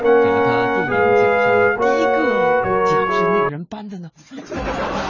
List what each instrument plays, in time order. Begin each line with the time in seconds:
0.00 tuba A#3, trombone C#4, horn A#4, trumpet F#5
0.87 tuba G#3, trombone G#4, horn B4, trumpet F5
1.76 tuba A#3, trombone F#4, horn C#5, trumpet F#5
2.20 horn B4
2.63 tuba F#3, horn A#4, trumpet C#5
3.07 trombone E4, horn G#4